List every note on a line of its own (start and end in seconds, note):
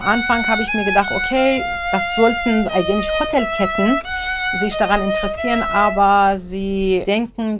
0.00 0.67 F#5
0.67 1.01 G#5
1.01 1.35 F#5
1.35 2.68 F5
2.68 3.35 D#5
3.36 4.03 E5
4.04 4.71 F#5
4.71 5.37 D#5
5.37 6.04 E5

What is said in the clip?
Anfang habe ich mir gedacht, okay, das sollten eigentlich Hotelketten sich daran interessieren, aber sie denken,